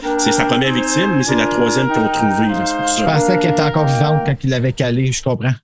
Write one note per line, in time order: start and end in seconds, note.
0.00 0.61 A#3
0.00 0.62 D4
0.00 0.64 A#4
0.00 0.62 G5
0.61 1.23 C4
0.61 1.23 D#4
0.61 1.27 C5
0.61 1.86 G#5
1.24 1.86 D4
1.24 1.84 F4
1.24 2.47 A#4
1.84 3.08 D#4
1.84 2.49 D#4
1.84 2.48 G5
2.47 3.11 G#3
2.47 3.09 C5
2.47 3.72 F5
3.10 3.72 A#3
3.10 3.72 D4
3.10 4.33 A#4
3.72 4.34 D#3
3.72 4.34 A#3
3.72 4.34 G5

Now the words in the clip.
c'est sa première victime, mais c'est la troisième qu'ils ont trouvée. C'est pour ça. Je pensais qu'elle était encore vivante quand il l'avait calé, je comprends.